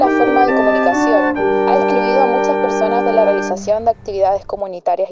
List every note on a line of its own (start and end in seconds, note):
0.00 0.22 D#4
0.00 0.90 G4
0.00 0.47 A#4
0.00 0.47 G5
0.23 0.46 D4
0.47 0.92 C4
0.47 0.91 D#5
0.47 1.34 A5
0.90 1.36 D4
0.90 1.34 F#4
0.90 1.13 D5
1.14 1.36 C5
1.34 3.60 G3
1.34 3.56 D4
1.34 3.58 A#4
1.34 3.57 G5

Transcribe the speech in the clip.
la forma de comunicación ha excluido a muchas personas de la realización de actividades comunitarias